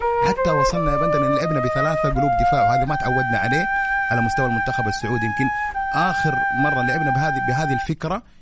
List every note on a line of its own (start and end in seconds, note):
0.00 0.35 A#4
0.36 0.72 C5
0.73 1.41 D5
1.41 2.13 D#5
2.14 2.86 F5
2.86 5.00 G5
5.00 5.71 G#5
5.73 7.87 G5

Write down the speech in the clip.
حتى وصلنا يا بندر إن لعبنا بثلاثة قلوب دفاع وهذا ما تعودنا عليه على مستوى المنتخب السعودي. يمكن آخر مرة لعبنا بهذه بهذه الفكرة